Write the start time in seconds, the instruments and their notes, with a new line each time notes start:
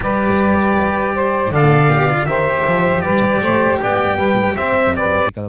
0.00 double bass G3, cello G4, saxophone B4, trumpet D5
1.14 saxophone C5
1.50 double bass D3, cello A4, saxophone D5, trumpet F5
1.90 cello G4
2.08 cello F4
2.26 double bass D#3, cello G4, saxophone C5, trumpet E5
2.66 double bass F3
3.01 double bass G3, saxophone B4, trumpet D5
3.41 double bass A3, saxophone C5
3.81 double bass B3, saxophone D5, trumpet G5
4.16 double bass G3, saxophone B4
4.56 double bass C4, saxophone C5, trumpet E5
4.95 saxophone B4, trumpet D5